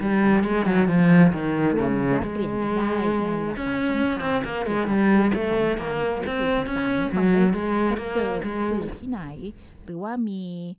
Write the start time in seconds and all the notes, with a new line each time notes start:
0.00 G3
0.43 G#3
0.65 F#3
0.87 F3
1.32 D#3
1.77 C#3
2.22 G#3
3.56 C#4
4.20 C4
4.44 A#3
4.65 G#3
4.87 G3
5.34 A3
5.77 A#3
6.26 C4
6.66 C#4
7.12 F#3
7.53 G#3
7.97 A#3
8.43 G#3